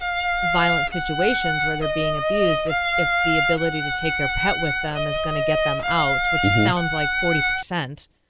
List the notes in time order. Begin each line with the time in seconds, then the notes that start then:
0.00 F5
0.91 F#5
1.81 D#5
2.69 F5
3.57 F#5
4.95 D#5
5.82 F5
6.76 F#5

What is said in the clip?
violent situations where they're being abused if if the ability to take their pet with them is going to get them out which it sounds like 40%